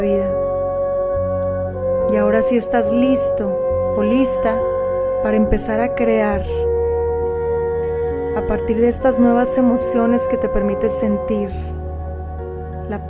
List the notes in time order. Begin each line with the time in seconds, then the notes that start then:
0.00 C#5
1.72 C5
2.59 C#5
3.42 C5
5.60 C#5
6.45 A#4
8.98 C5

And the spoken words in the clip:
vida. Y ahora sí estás listo o lista para empezar a crear a partir de estas nuevas emociones que te permites sentir, la